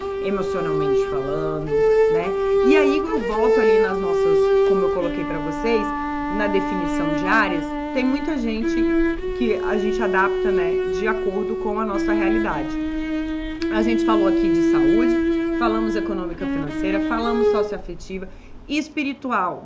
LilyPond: \new Staff \with { instrumentName = "viola" } { \time 4/4 \tempo 4 = 108 g'2. a'4 | g'4. a'16 ais'16 a'4 g'4~ | g'4 d'2.~ | d'2.~ d'8 e'8~ |
e'8 fis'2.~ fis'8~ | fis'4. e'4 dis'4.~ | dis'8 e'2.~ e'8~ | e'4. cis'8 dis'4 gis'4 | }